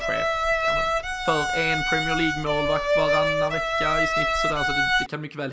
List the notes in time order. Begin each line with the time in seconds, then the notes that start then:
0.00 E5
1.02 F#5
2.46 D5
3.50 E5
4.55 F#5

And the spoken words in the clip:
sker. Ja, men, för en Premier League-målvakt varannan vecka i snitt sådär, så det, det, kan mycket väl